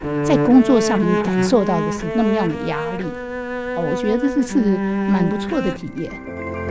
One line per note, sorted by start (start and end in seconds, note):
0.02 0.51 D3
0.51 1.00 A3
1.00 1.24 G#3
1.24 1.49 F#3
1.50 2.00 G#3
2.01 2.50 A3
2.50 3.00 A#3
3.01 4.49 B3
4.49 5.49 G3
5.51 5.76 C4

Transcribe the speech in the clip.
在工作上你感受到的是那么样的压力。哦，我觉得这是蛮不错的体验。